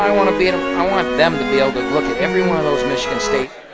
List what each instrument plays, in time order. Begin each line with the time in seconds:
0.00 cello G#3, viola D#4, violin G#4 B4
0.43 cello A#3, viola C#4, violin F#4 C#5
0.86 viola B3, cello B3, violin D#5
1.29 cello G#3, violin G#4 F5
1.72 cello A#3, viola C#4, violin F#4 F#5
2.15 cello F#3, viola F#4, violin A#4
2.57 cello B3, violin B4 D#5
3.01 cello A#3, viola G#4, violin E5
3.21 cello G#3